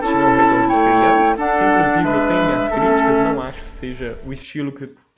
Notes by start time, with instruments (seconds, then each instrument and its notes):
0.00 bassoon C#4, clarinet E4, oboe A4, flute A5
0.68 bassoon A3, oboe C#5, flute G5
1.36 clarinet D4, bassoon D4, oboe A4, flute F#5
2.01 bassoon G#3, oboe B4, flute E5
2.70 bassoon A3, clarinet C#4, oboe A4